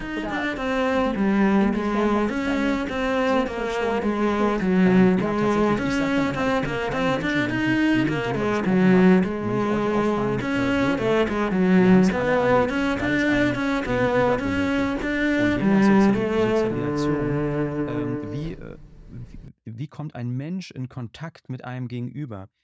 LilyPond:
\new Staff \with { instrumentName = "cello" } { \time 4/4 \tempo 4 = 104 dis'8 d'8 c'4 g4 gis4 | cis'4 c'4 ais4 gis4 | fis4 gis4 cis'4 c'8 ais8 | c'8 d'8 dis'4 ais8 gis8 fis4 |
gis2 cis'4 a8 gis8 | fis4 b4 cis'8 d'4 cis'8 | b4 cis'4 d'4 g4 | a4 d2. | }